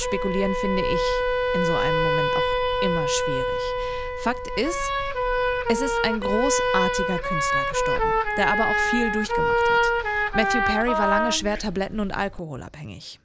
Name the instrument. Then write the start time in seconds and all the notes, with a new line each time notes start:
oboe
0.00 B4
4.62 C#5
5.14 B4
5.64 A#4
6.21 B4
7.22 C#5
7.73 B4
7.98 A4
8.24 G#4
9.28 A#4
10.03 G#4
10.32 G4
10.86 D#4